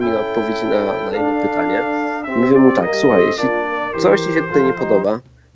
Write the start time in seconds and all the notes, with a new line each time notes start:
0.00 C#4 E4 A4 G5
1.13 D4 F5
2.23 C4 G4 E5
2.54 D5
2.81 G3 A#3 D#5
3.09 A3 C4
3.37 A#3 D4 F4 D5
3.68 A#4
3.93 E3 G4 C5
4.50 F3 F4 A4
4.77 D#4 G4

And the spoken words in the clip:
mi na odpowiedzi na, na jedno pytanie. Mówię mu tak, słuchaj, jeśli coś ci się tutaj nie podoba,